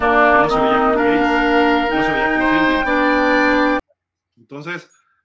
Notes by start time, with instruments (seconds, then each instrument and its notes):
0.00 clarinet A#3, bassoon A#3, oboe D4, flute D5
0.49 clarinet C4, oboe D#4, flute D#5
0.93 clarinet D4, oboe A#4, flute F5
1.87 clarinet D#4, bassoon D#4, flute G5
2.39 oboe C5
2.84 bassoon B3, clarinet D4, oboe D5